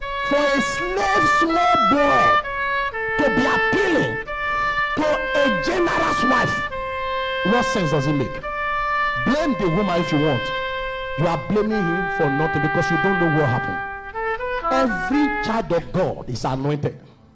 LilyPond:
\new Staff \with { instrumentName = "oboe" } { \time 4/4 \tempo 4 = 123 cis''2 d''4 e''4 | d''4 cis''4 a'2~ | a'8. d''4. c''4. d''16~ | d''4.~ d''16 c''2~ c''16~ |
c''4~ c''16 d''2 c''8.~ | c''1 | g'1~ | g'4 a'8 b'8 e'8 fis'8 gis'4 | }